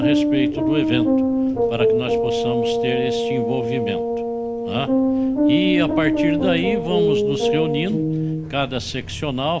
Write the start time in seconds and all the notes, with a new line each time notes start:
0.00 D4
0.56 D#4
1.04 C4
1.55 A#3
1.77 A3
2.07 A#3
4.86 C4
5.36 D4
5.88 D#4
6.13 D4
6.39 C4
6.63 A#3
6.88 G#3
7.39 A#3
7.89 D#3